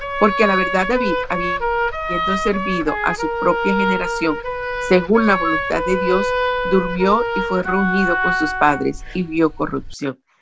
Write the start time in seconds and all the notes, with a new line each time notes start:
0.00 C#5
0.94 B4
1.29 C#5
1.60 A#4
1.91 D#5
2.52 C#5
2.86 G#4
3.18 A#4
4.43 B4
5.14 C#5
5.73 B4
6.99 A#4
7.63 F#4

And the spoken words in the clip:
porque a la verdad David, habiendo servido a su propia generación según la voluntad de Dios, durmió y fue reunido con sus padres y vio corrupción.